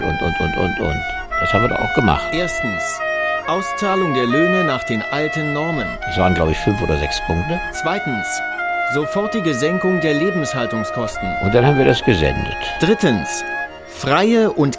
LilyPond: \new Staff \with { instrumentName = "trumpet" } { \time 4/4 \tempo 4 = 140 g''2 fis''4 e''4 | fis''4 e''2 dis''4 | cis''2 dis''4 e''4~ | e''2 fis''4 gis''4~ |
gis''2 fis''2 | f''4 dis''2.~ | dis''2 f''4 g''4 | gis''1 | }